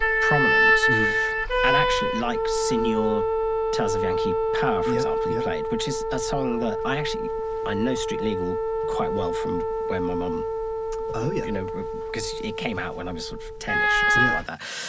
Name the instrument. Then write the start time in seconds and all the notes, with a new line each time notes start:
oboe
0.00 A4
1.49 B4
2.23 A4
13.66 G#4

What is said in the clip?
prominent, and actually, like "Señor Tales of Yankee Power," for Yeah, example, he yeah. played, which is a song that I actually I know Street Legal quite well from when my mum Oh yeah, you know, because it came out when I was sort of ten-ish or something Yeah. like that.